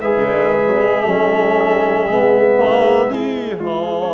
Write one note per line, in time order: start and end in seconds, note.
0.00 1.05 G#3
0.00 1.07 G#4
0.00 1.04 B4
0.00 3.14 E5
1.04 2.11 F#3
1.04 2.09 C#4
1.04 2.09 A4
2.09 3.14 G#3
2.09 3.14 B3
2.09 3.14 G#4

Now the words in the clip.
ég rópaði